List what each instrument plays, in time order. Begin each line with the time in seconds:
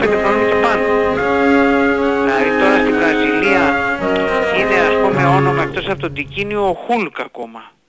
0.00 double bass G#3, cello C4, clarinet G#4, trumpet D#5
1.15 double bass C#4, cello C#4, trumpet F5
2.01 trumpet F#5
2.31 double bass C4, cello D#4, trumpet G#5
2.91 trumpet F#5
3.43 double bass C#4, cello C#4, trumpet F5
3.99 double bass F#3, clarinet A#4, trumpet D#5
4.28 cello C4
4.43 cello A#3
4.56 double bass G#3, cello C4, clarinet G#4
5.12 double bass C#3, cello F4, trumpet C#5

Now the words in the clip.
χρόνων και πάνω. Δηλαδή τώρα στη Βραζιλία είναι ας πούμε όνομα εκτός από τον Τικίνιο ο Χούλκ ακόμα.